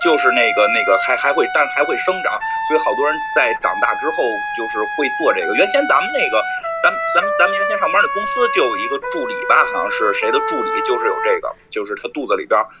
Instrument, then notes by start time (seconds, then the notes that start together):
trumpet
0.00 F5
1.18 F#5
2.39 A5
3.61 G#5
5.40 F#5
6.62 E5
7.21 D5
7.79 C#5
9.02 B4
10.21 A4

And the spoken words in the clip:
就是那个那个还还会，但是还会生长，所以好多人在长大之后就是会做这个。原先咱们那个。咱咱们咱们原先上班那公司就有一个助理吧，好像是谁的助理，就是有这个，就是他肚子里边，